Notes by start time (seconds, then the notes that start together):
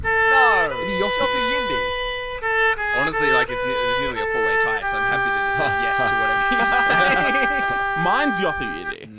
0.03 A4
0.69 B4
2.41 A4
2.76 G#4
3.12 A4
3.48 B4
4.14 A4
4.81 G4